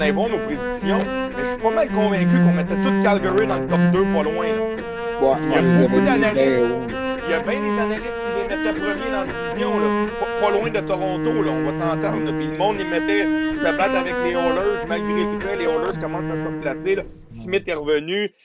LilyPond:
\new Staff \with { instrumentName = "cello" } { \time 4/4 \tempo 4 = 113 g8 a8 b8 g8 c'8 b8 a8 g8 | f4 g4 c4 f8 g8 | a4 ais4 dis8 f8 g8 gis8 | ais4 c'8 ais8 gis4 ais4 |
dis'8 d'8 c'8 ais8 gis4 ais4 | dis1 | dis'4. d'8 c'8 b8 c'8 ais8 | gis4 ais4 dis2 | }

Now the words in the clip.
aille voir nos prédictions. Mais je suis pas mal convaincu qu'on mettait tout Calgary dans le top 2 pas loin. Là. il y a beaucoup d'analystes. Il y a bien des analystes qui les mettaient premiers dans la division. Là. Pas, loin de Toronto, là, on va s'entendre. Puis le monde, les mettait se battre avec les Oilers, malgré le fait, les Oilers commencent à se replacer. Là. Smith est revenu,